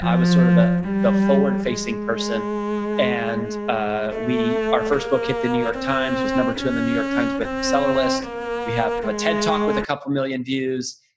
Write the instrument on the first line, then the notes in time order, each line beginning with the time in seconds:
cello
0.01 F3
0.84 G3
1.64 G#3
4.10 A3
4.94 A#3
5.73 C4
6.58 C#4
7.44 C4
8.22 A#3
9.02 G#3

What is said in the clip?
I was sort of the the forward facing person and uh, we our first book hit the new york times was number two on the new york times bestseller list. We have a ted talk with a couple million views